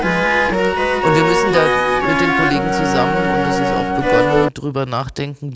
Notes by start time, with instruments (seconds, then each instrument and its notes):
0.00 bassoon G#3, cello F4, viola B4, flute G#5
0.49 bassoon F#3, cello F#4, viola A#4, flute A#5
0.76 bassoon G#3, viola B4
1.02 bassoon A#3, viola C#5
1.50 bassoon B3, viola D#5, flute G#5
2.00 bassoon C#4, cello F4, viola C#5
2.26 flute F#5
2.51 bassoon F#3, cello C#4, viola A#4
4.01 bassoon B3, cello D4, viola B4
4.29 viola A4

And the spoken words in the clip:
Mhm. Und wir müssen da mit den Kollegen zusammen, und das ist auch begonnen, drüber nachdenken,